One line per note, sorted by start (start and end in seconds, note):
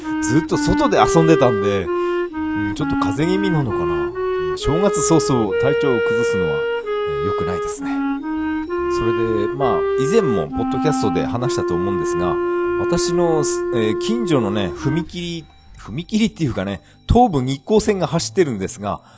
0.00 0.45 D#4
0.48 0.93 D4
0.93 1.83 G4
1.83 2.29 F4
2.29 2.74 D#4
2.75 3.17 C#4
3.17 3.62 D#4
3.67 4.11 F4
4.11 4.57 F#4
4.60 5.48 G#4
5.48 6.83 A#4
6.83 7.74 G#4
7.77 8.19 C#4
8.19 8.64 D#4
8.67 9.57 F4
9.57 10.48 G4
10.48 11.38 C4
11.38 14.79 F4
14.79 15.01 D#4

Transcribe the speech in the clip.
ずっと外で遊んでたんで、うん、ちょっと風邪気味なのかな。正月早々体調を崩すのは、良くないですね。それで、まあ、以前もポッドキャストで話したと思うんですが、私の、え、近所のね、踏切、踏切っていうかね、東武日光線が走ってるんですが、